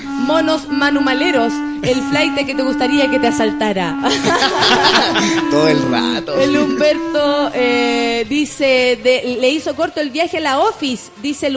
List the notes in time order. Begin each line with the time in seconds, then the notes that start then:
0.00 C#4
0.64 D4
1.87 C#4
2.49 D4
3.76 C#4
4.39 F#4
5.01 E4
6.27 F#4
6.88 E4
7.18 D4
7.53 C#4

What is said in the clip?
monos manumaleros. El flight que te gustaría que te asaltara. Todo el rato. El Humberto eh, dice, de- le hizo corto el viaje a la office, dice el